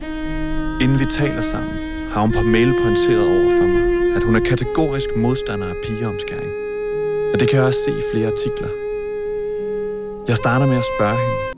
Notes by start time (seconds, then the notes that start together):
0.01 D#4
2.29 F4
4.62 G#4
10.38 C5